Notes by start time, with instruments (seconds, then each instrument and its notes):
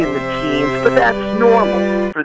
0.00 cello C3, viola G4, violin C5 E5
1.04 cello G3, violin B4 D5
1.61 viola F4